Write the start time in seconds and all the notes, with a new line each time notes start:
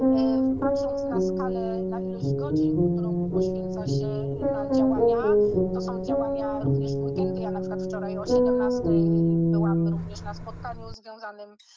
0.00 C4
0.61 C#4
1.12 F#3
2.21 C#3
2.49 D#3
2.76 F3
3.32 F#3
3.85 C#3
4.41 C#4
4.68 C4
4.97 A#3
5.22 G#3
5.54 F#3
6.07 C#4
6.63 C#3
7.15 F#3
8.28 B3
8.83 E3